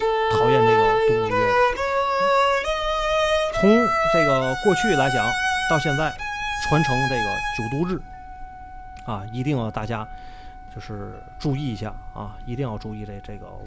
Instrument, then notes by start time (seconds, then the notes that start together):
violin
0.00 A4
1.29 B4
1.76 C#5
2.64 D#5
3.53 E5
4.41 F#5
6.18 G#5
7.94 F#5